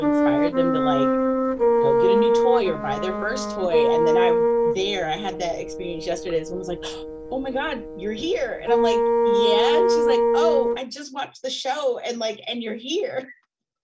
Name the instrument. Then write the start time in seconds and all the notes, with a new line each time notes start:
bassoon
0.00 D4
0.51 C4
1.58 A#3
2.62 G#3
3.70 A#3
4.74 D#3
8.66 A#3